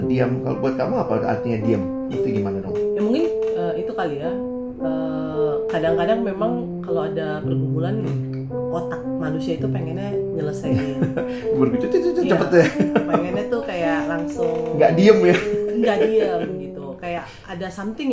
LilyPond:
\new Staff \with { instrumentName = "tuba" } { \time 4/4 \tempo 4 = 113 c4 c'4 b4 c'4 | g4 gis4 a2 | b4 c'4 a4 g4 | f4 g4 c2 |
b4 c'4 c4 g4 | c'4 b8 a8 b4 cis'4 | d'4 b8 cis'8 d'4 ais4 | b8 a8 gis4 a4 fis4 | }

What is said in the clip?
diam. Kalau buat kamu apa artinya diam? Mesti gimana dong? Ya mungkin eh, itu kali ya. Eh, kadang-kadang memang kalau ada pergumulan Hmm. otak manusia itu pengennya nyelesain. Berbicara Iya. cepet ya. pengennya tuh kayak langsung Nggak diem ya. nggak diem gitu kayak ada something